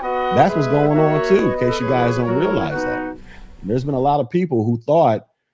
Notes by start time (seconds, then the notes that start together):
0.00 B3 F#4 D#5 F#5
0.44 G#3 G#4 B4 E5
0.89 A#3 F#4 C#5
1.35 B3 D#5
1.59 G#4 B4
1.68 A4
1.79 G#4 C#5
1.85 E3
2.24 F#3 F#4 A#4
2.46 E4
2.69 B2 D#4 F#4 B4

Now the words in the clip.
that's what's going on too in case you guys don't realize that and there's been a lot of people who thought